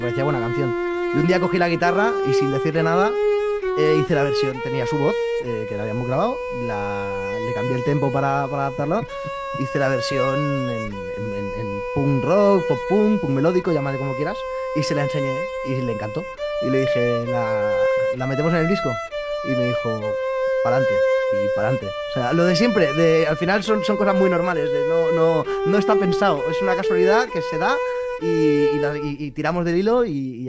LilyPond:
\new Staff \with { instrumentName = "violin" } { \time 4/4 \tempo 4 = 66 f'2 g'4 gis'4 | fis'8 gis'8 ais'4 b'2~ | b'2 cis''2 | b'2. c''4~ |
c''2 d''4 c''4 | e''4 d''4 c''2 | d''2 c''4 b'4 | g'4 b'8 a'8 b'4 a'4 | }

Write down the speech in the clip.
parecía buena canción. Y un día cogí la guitarra y sin decirle nada, eh, hice la versión, tenía su voz, eh, que la habíamos grabado, la, le cambié el tempo para, para adaptarlo, hice la versión en, en, en, punk rock, pop punk, punk melódico, llámale como quieras, y se la enseñé y le encantó. Y le dije, ¿la, la metemos en el disco? Y me dijo, pa'lante. Y para adelante. O sea, lo de siempre, de, al final son, son cosas muy normales, de no, no, no está pensado, es una casualidad que se da y, y, la, y, y tiramos del hilo y,